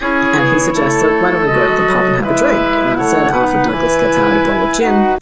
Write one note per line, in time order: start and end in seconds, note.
0.00 0.36 C#4
0.00 1.50 E4
0.00 0.73 G#4
0.00 1.45 C#5
0.36 0.73 B3
0.74 1.48 A3
0.74 2.23 A4
1.45 1.85 G#3
1.45 2.23 F#4
1.45 2.19 D#5
1.87 2.22 F#3
2.22 2.96 G#3
2.22 3.34 E4
2.22 2.97 B4
2.22 2.95 E5
2.95 3.32 A3
2.95 3.32 C#5
2.95 3.69 F#5
3.32 3.69 B3
3.32 3.72 D#4
3.32 5.17 B4
3.71 4.45 E3
3.71 4.82 E4
3.71 4.79 G#5
4.46 4.82 E4
4.79 5.18 D#4
4.79 5.18 F#4
4.79 5.16 F#5